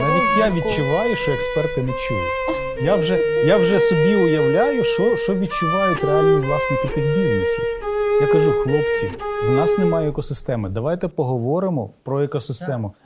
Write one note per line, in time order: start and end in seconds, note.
0.00 0.46 C#5
0.48 1.86 B4
1.87 2.76 C5
2.76 5.50 A#4
5.50 5.96 D5
5.98 6.42 G4
6.42 6.88 C5
6.91 7.81 A#4
7.81 8.68 G#4
8.68 9.14 A#4
9.19 10.11 G#4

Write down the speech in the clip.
Навіть я відчуваю, що експерти не чують. Я вже, я вже собі уявляю, що, що відчувають реальні власники тих бізнесів. Я кажу, хлопці, в нас немає екосистеми. Давайте поговоримо про екосистему.